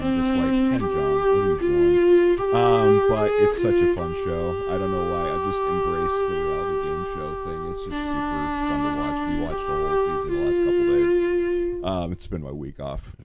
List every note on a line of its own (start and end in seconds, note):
0.00 0.79 C4
0.80 1.59 G4
1.60 2.37 F4
2.37 3.16 G4
3.16 3.56 G#4
3.57 3.97 F4
3.98 7.90 G4
7.90 9.48 D4
9.50 10.28 G4
10.28 11.86 F4